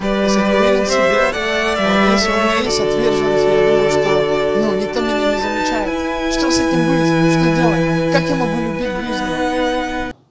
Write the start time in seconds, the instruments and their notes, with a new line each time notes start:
0.00 cello G3, viola G4, violin B4 D5
0.87 cello C4, violin C5 E5
1.12 cello B3
1.31 cello A3, viola A4, violin D5 F#5
1.75 cello G3, viola B4, violin E5
2.20 cello A3, viola A4, violin C#5
2.64 cello D3, viola F#4, violin A4 D5
4.94 cello D4, violin D5 A5
5.41 cello D#4, violin B4
5.83 cello E4, viola E4, violin G#5
6.71 cello E3
8.80 cello B3, viola D#4, violin F#5
8.96 viola E4
9.02 viola D#4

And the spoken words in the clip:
если я не уверен в себе, вот, если у меня есть отверженность, я думаю, что ну, никто меня не замечает. Что с этим быть? Что делать? Как я могу любить ближнего?